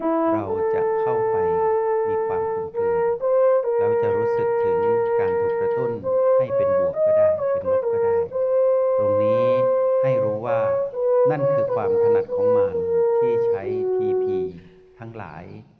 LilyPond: \new Staff \with { instrumentName = "horn" } { \time 4/4 \tempo 4 = 132 e'4 a'2.~ | a'2 ais'4 c''4 | ais'1~ | ais'4~ ais'16 c''4 cis''4 dis''8.~ |
dis''16 cis''8 c''8 ais'4 c''4.~ c''16~ | c''2. cis''4 | b'4 cis''8. b'16 ais'4 b'4 | ais'2 fis'2 | }